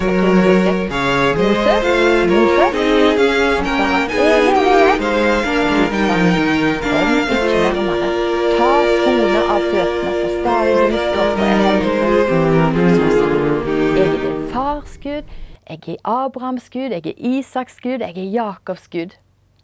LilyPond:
<<
  \new Staff \with { instrumentName = "violin" } { \time 4/4 \tempo 4 = 132 cis''2 f''4 dis''4 | f''4 cis''4 dis''4 f''4 | g''4 gis''4 g''4 f''4~ | f''4 g''2 f''4~ |
f''8 dis''8 d''2.~ | d''2. c''4 | d''4 dis''8 d''8 c''4. ais'8 | gis'2 g'2 | }
  \new Staff \with { instrumentName = "violin" } { \time 4/4 ais'2 cis''4 c''4~ | c''4 ais'4 gis'2 | ais'4 gis'4 g'4 c''4 | ais'1 |
c''4 ais'2.~ | ais'2. c''4 | ais'2~ ais'8 gis'8 g'4 | f'2 dis'2 | }
  \new Staff \with { instrumentName = "viola" } { \time 4/4 fis'2 gis'2 | f'2 dis'4 cis'4~ | cis'4 dis'2. | d'4 dis'2 d'4 |
c'16 f'2.~ f'8.~ | f'1~ | f'4 dis'4. f'8 c'4~ | c'4 ais2. | }
  \new Staff \with { instrumentName = "cello" } { \time 4/4 fis2 cis4 gis4 | a4 ais4 c'4 cis'4 | ais4 b4 ais4 gis4 | ais8 gis8 g8 f8 dis4 ais4 |
a4 ais2.~ | ais2. a4 | ais8 gis8 g4 gis4 e4 | f8 dis8 d4 dis2 | }
>>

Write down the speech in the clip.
fra tornebusken. 'Moses, Moses.' Han svarer, 'Her er jeg.' Og Gud sa, 'Kom ikke nærmere. Ta skoene av føttene, for staden du står på, er hellig grunn.' Så sa han, 'Jeg er din fars Gud, jeg er Abrahams Gud, jeg er Isaks Gud, jeg er Jakobs Gud.